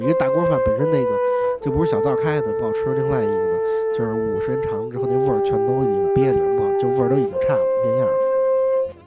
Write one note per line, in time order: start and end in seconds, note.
0.00 0.78 C5
0.78 1.57 B4
1.61 4.94 A4
4.94 7.31 G4
7.32 8.90 C5